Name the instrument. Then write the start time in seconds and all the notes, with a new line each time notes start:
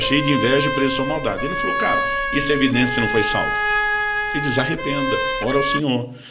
oboe
0.00 C5
1.36 C#5
2.72 G#4
4.77 C5
5.46 C#5